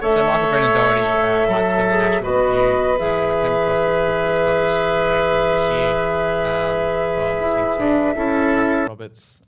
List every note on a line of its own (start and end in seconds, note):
0.00 1.48 A3
0.00 1.85 A4
0.00 1.47 C#5
0.00 2.23 E5
1.47 2.22 F#3
1.47 2.21 A4
1.88 2.22 G#4
2.22 2.99 B3
2.22 2.96 F#4
2.22 8.15 B4
2.22 2.98 D#5
2.97 7.40 E3
2.97 8.15 G#4
2.97 8.87 E5
7.40 7.77 E4
7.78 8.15 D4
8.15 8.87 C#4
8.15 8.87 E4
8.15 8.87 A4